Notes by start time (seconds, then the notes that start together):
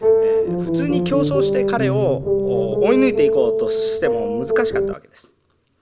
0.01 A3
0.45 F3
0.65 E3
0.89 F3
1.09 D3
1.32 G3
1.76 C3
2.24 G3
2.70 G#3
3.13 A3
4.03 A#3
4.47 A3
4.72 G3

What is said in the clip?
えー、普通に競争して彼を追い抜いていこうとしても難しかったわけです。